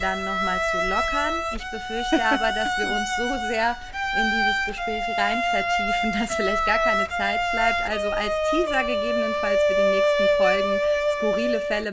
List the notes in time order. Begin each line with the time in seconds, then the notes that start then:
0.00 E5
1.59 F#5
3.92 G5
4.76 F5
6.29 E5
7.10 F5
7.92 D#5
8.66 D5